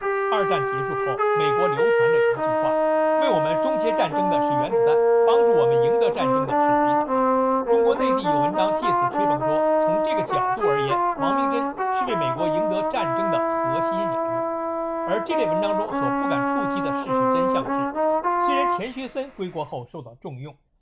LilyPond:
\new Staff \with { instrumentName = "trombone" } { \time 4/4 \tempo 4 = 102 g'2 gis'4 ais'4 | dis'2. d'4 | ais2~ ais8 c'8 d'4 | c'4 ais8 c'8 d'8 dis'8 f'8 d'8 |
dis'4. fis'8 gis'8 f'8 cis'4 | fis'8 e'8 dis'4 e'2~ | e'2 dis'4 cis'4~ | cis'4 c'4 cis'8 dis'8 f'4 | }